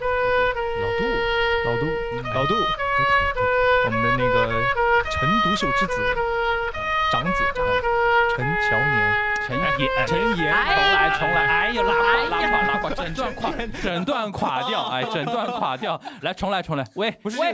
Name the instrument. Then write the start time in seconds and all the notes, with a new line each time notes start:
oboe
0.00 B4
0.55 A#4
2.23 D#5
2.78 C#5
3.35 B4
3.90 C#5
4.18 B4
4.49 C#5
4.75 A#4
5.04 D#5
5.59 C#5
5.88 B4
6.15 A#4
6.73 D#5
7.24 C#5
7.55 B4
7.82 A#4
8.40 G#4
9.50 C#5
9.79 C5
10.07 A#4
10.37 G#4
10.65 G4
11.18 G#4
11.75 A#4
12.31 G#4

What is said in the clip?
？OK，老杜啊，老杜，嗯老杜，都可以，都可以。我们的那个陈独秀之子呃长子长嗯，陈乔年，陈岩，陈岩，哎重来重来，哎呦，拉垮拉垮拉垮， 整段垮整段垮掉，哎，整段垮掉，来重来重来，喂，不是，